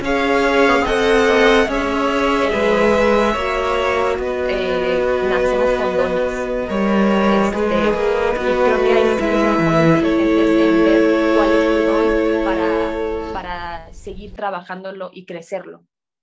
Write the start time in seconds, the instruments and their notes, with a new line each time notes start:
0.00 cello C#4, viola G#4, violin C#5 F5
0.84 cello C4, viola A4, violin D#5 F#5
1.66 cello C#4, viola G#4, violin C#5 E5
2.51 cello G#3, violin B4
3.32 cello A#3, viola F#4, violin C#5
4.18 cello B3, violin B4 D#5
6.66 cello G3, viola A#4, violin C#5
7.52 cello G#3, viola G#4, violin B4
7.93 cello A#3
8.36 cello B3, viola F#4
8.75 cello A3
9.19 cello G#3, viola E4, violin E5
9.58 cello E3
10.00 cello A3, violin A4 C#5